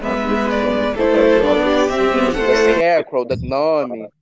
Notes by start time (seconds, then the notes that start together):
0.00 G#3 B3 B4 E5
0.49 D5
0.94 A3 E4 A4 C5
1.42 B3 D4 D5
1.64 G4
1.89 C4 E5
2.12 B3
2.31 A3 A4 F#5
2.38 C5